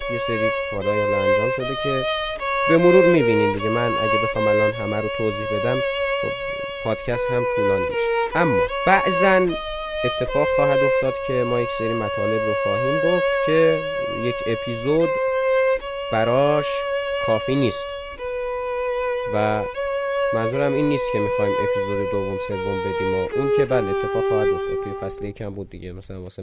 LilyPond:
\new Staff \with { instrumentName = "violin" } { \time 4/4 \tempo 4 = 76 cis''4 c''4 dis''4 cis''8 c''8 | ais'8 cis''4 c''8 cis''2~ | cis''4 b'4 ais'8 b'8 cis''4 | dis''4 c''4 cis''2~ |
cis''2. c''4 | cis''2. b'4~ | b'4 cis''4 b'2~ | b'8 ais'4 gis'8 g'2 | }